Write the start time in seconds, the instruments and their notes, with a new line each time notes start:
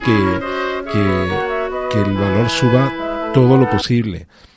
0.00 bassoon C#4, clarinet E4, oboe G#4, flute C#5
0.23 oboe A#4
0.40 clarinet F#4, oboe C5, flute D#5
0.84 clarinet G#4, oboe C#5, flute E5
1.05 bassoon B3
1.27 bassoon A#3, clarinet F#4, flute F#5
1.48 flute E5
1.69 bassoon B3, oboe B4, flute D#5
2.11 bassoon E3, clarinet E4, flute G#5
2.97 bassoon G#3, flute E5
3.20 bassoon A3
3.40 bassoon B3, flute F#5
3.59 clarinet D#4, oboe A4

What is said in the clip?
que, que, que el valor suba todo lo posible.